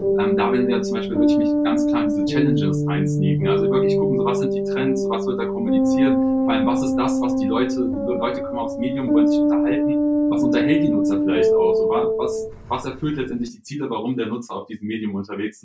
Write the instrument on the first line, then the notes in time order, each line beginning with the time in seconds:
tuba
0.00 G3
1.14 D4
2.27 D3
3.41 G3
5.65 C4
7.92 C#4
9.07 D4
11.33 A3